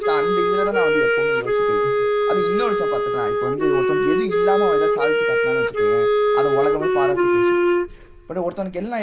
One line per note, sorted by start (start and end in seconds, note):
0.00 0.71 G#4
0.72 1.43 A#4
1.44 3.57 G#4
3.57 4.28 F#4
4.28 4.98 G#4
4.98 5.69 A#4
5.73 6.79 G#4
6.79 7.14 F#4
7.14 7.86 F4